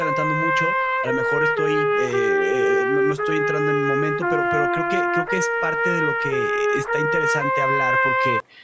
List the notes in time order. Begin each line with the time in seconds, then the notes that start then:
0.00 C5
1.06 A#4
1.56 G#4
2.12 G4
3.18 G#4
4.22 F4
5.27 A#4
6.32 G#4
6.88 A#4
7.40 C5